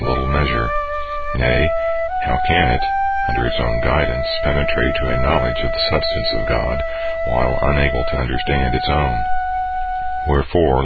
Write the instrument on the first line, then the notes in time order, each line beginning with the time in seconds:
flute
0.01 D5
1.39 E5
2.08 F#5
2.76 G5
3.42 E5
8.30 F#5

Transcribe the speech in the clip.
little measure? Nay, how can it, under its own guidance, penetrate to a knowledge of the substance of God, while unable to understand its own. Wherefore